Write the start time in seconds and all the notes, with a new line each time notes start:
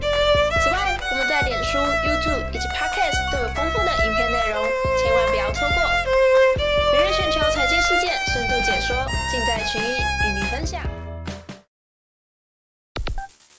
0.02 D5
0.50 E5
0.77 F#5
0.85 G5
1.01 F#5
1.50 E5
2.53 F#5
3.55 E5
4.53 C5
5.54 F5
6.05 C5
6.58 D5
7.07 D#5
7.55 F5
8.06 G5
9.07 A#5
9.58 G#5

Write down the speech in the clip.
此外，我们在脸书、YouTube 以及 Podcast 都有丰富的影片内容，千万不要错过。每日全球财经事件深度解说，尽在群益与您分享。